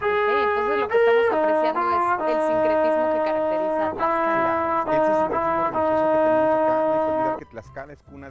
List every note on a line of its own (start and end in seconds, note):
0.01 0.89 G#4
0.90 1.31 A#4
1.31 1.75 D#4
1.75 2.19 F4
2.19 3.95 D#4
3.99 4.86 E4
4.86 5.30 D#4
5.31 5.73 E4
5.73 7.38 D#4